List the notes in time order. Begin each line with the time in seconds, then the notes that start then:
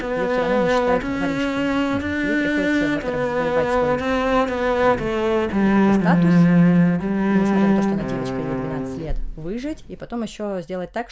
0.00 B3
1.01 C#4
2.00 D4
3.01 B3
3.99 C4
4.48 B3
4.99 A3
5.52 G3
6.00 F3
7.00 G3
7.98 C3